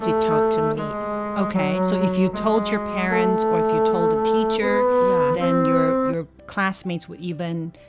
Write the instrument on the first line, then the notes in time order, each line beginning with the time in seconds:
bassoon
0.00 A3
0.76 G#3
1.53 F#3
2.33 G#3
3.09 A3
4.60 B3
5.39 C4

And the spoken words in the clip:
to talk to me. Okay, so if you told your parents or if you told a teacher, Yeah. then your your classmates would even